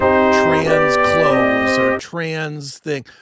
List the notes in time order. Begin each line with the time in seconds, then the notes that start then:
0.00 C4 D#4 G4 C5
0.66 B3 G4 D5
1.30 C4 D#5
1.63 C5